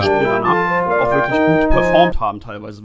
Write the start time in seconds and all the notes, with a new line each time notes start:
0.00 G3 D4 A#4 G5
0.23 E4
0.43 F3 F4 A4 A5
0.67 C5
0.86 A#3 D5 F5
1.10 G5
1.29 D#4 A#4
1.70 F3 C5 G#5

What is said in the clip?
die Spiele danach auch wirklich gut performt haben teilweise.